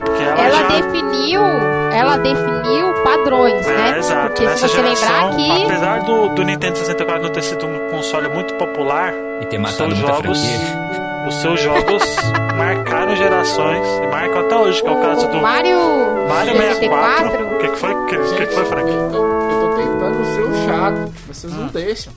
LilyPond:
<<
  \new Staff \with { instrumentName = "trumpet" } { \time 4/4 \tempo 4 = 91 a'2 d''4 b'4 | cis''4 e''4 d''4 cis''4 | fis''2 e''2~ | e''2.~ e''8 fis''8~ |
fis''4. e''2 d''8~ | d''8 e''2 fis''4.~ | fis''8 e''2~ e''8 d''4~ | d''4 cis''4 b'2 | }
  \new Staff \with { instrumentName = "horn" } { \time 4/4 e'4 fis'8 gis'8 a'4 gis'4 | a'4 gis'8 e'8 fis'8 gis'8 a'4~ | a'1~ | a'1~ |
a'2. g'8 fis'8~ | fis'8 b'4 a'2 b'8~ | b'4 a'4. gis'8 fis'4 | e'2 fis'4 e'4 | }
  \new Staff \with { instrumentName = "trombone" } { \time 4/4 cis'2 fis'4 e'4~ | e'4 b8 cis'8 d'8 b8 e'4 | d'2 cis'2~ | cis'2.~ cis'8 d'8~ |
d'2~ d'8 cis'4 d'8~ | d'4. cis'4 d'4.~ | d'4 cis'8 d'8 e'8 cis'8 d'8 cis'8 | b4 a2 gis4 | }
  \new Staff \with { instrumentName = "tuba" } { \time 4/4 a8 gis8 fis4 d4 e4 | a4 gis8 a8 b4 a4 | d8 e8 fis8 d8 a2~ | a2.~ a8 d8 |
e8 fis8 d8 a4 a,4 b8 | a8 g4 a4 d'8 cis'8 b8 | a8 g8 a8 b8 cis'8 a8 b8 a8 | gis8 e8 a4 dis4 e4 | }
>>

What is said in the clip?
Porque ela, Ela já... definiu, ela definiu padrões, É, né? exato. Porque se Nessa você geração, lembrar que apesar do, do Nintendo 64 não ter sido um console muito popular, E ter matado muita jogos, franquia. Os seus jogos marcaram gerações e marcam até hoje, que é o o, caso o do Mario, Mario 64. 64 O que, que foi? O que, que, Gente, que foi, Frank? O eu, eu, eu tô tentando ser o chato, mas vocês Ah. não deixam.